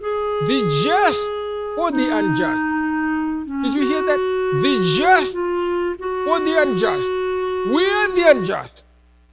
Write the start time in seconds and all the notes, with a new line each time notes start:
0.00 G#4
1.89 D#4
3.45 C#4
3.77 F#4
5.32 F4
5.98 F#4